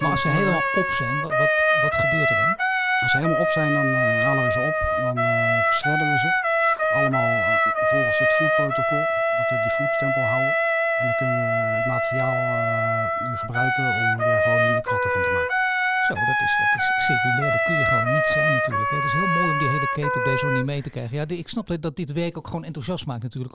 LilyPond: \new Staff \with { instrumentName = "trumpet" } { \time 4/4 \tempo 4 = 93 cis''2 dis''4 e''4 | fis''4 dis''2. | e''4 fis''4 e''8 dis''8 e''4 | dis''4. e''2~ e''8~ |
e''1~ | e''4 fis''4 dis''4 b'4 | fis''4 gis''4 fis''4 e''4 | dis''4 cis''2 b'4 | }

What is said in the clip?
Maar als ze helemaal op zijn, wat, wat, wat gebeurt er dan? Als ze helemaal op zijn, dan halen we ze op. Dan verschredden we ze. Allemaal uh, volgens het foodprotocol, dat we die foodstempel houden. En dan kunnen we het materiaal uh, nu gebruiken om weer gewoon nieuwe kratten van te maken. Zo, dat is, dat is circulair. Dat kun je gewoon niet zijn natuurlijk. Hè. Het is heel mooi om die hele keten op deze manier mee te krijgen. Ja, ik snap dat dit werk ook gewoon enthousiast maakt natuurlijk.